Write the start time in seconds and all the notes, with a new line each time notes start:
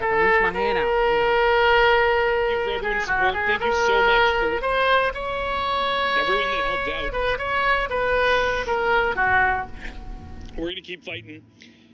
0.00 A4
0.54 A#4
2.83 G#4
3.06 F#4
3.33 G#4
3.59 A#4
4.61 C5
5.14 C#5
7.12 B4
7.38 C#5
7.89 B4
8.66 A#4
9.15 F#4